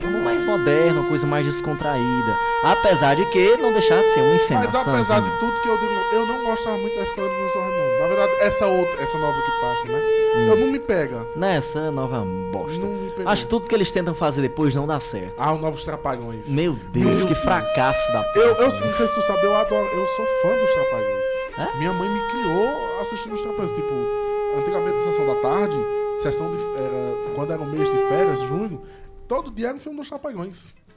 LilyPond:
\new Staff \with { instrumentName = "violin" } { \time 4/4 \tempo 4 = 67 f'2 ais'2 | a'4 ais'2. | c''2 ais'4 a'4 | ais'1~ |
ais'2. dis''4~ | dis''4 d''4 c''2 | ais'2 gis'2~ | gis'2. g'4 | }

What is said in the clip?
Um humor mais moderno, uma coisa mais descontraída. Apesar de que não deixar de ser uma Mas encenação. apesar de tudo que eu digo, eu não gostava muito da escola do professor Raimundo. Na verdade, essa outra, essa nova que passa, né? Hum. Eu não me pega. Nessa nova bosta. Não me pegou. Acho que tudo que eles tentam fazer depois não dá certo. Ah, o Novos Trapalhões. Meu Deus, Meu que Deus. fracasso da Eu, eu peça, não sei se tu sabe, eu adoro, eu sou fã dos Trapalhões. É? Minha mãe me criou assistindo os Trapalhões. Tipo, antigamente na sessão da tarde, sessão de era quando era o mês de férias, junho, todo dia era um filme dos Trapalhões.